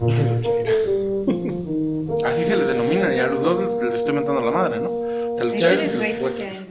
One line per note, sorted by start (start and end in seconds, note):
0.00 0.42 A#2
0.44 0.65 A#3
0.65 0.85 A3
0.85 1.26 G3
1.26 1.65 F3
1.65 2.07 D#3
2.08 6.47 A#3